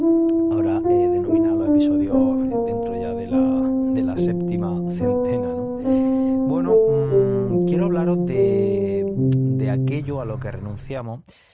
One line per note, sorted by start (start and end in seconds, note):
0.00 0.83 E4
0.84 1.25 F4
1.28 1.64 E4
1.64 2.06 D4
2.11 2.50 C4
2.50 3.31 A#3
3.31 4.14 C4
4.16 4.99 F3
5.00 5.83 B3
5.84 6.67 C4
6.67 7.08 A3
7.10 7.49 G3
7.49 8.32 F3
8.33 9.16 G3
9.16 9.99 C3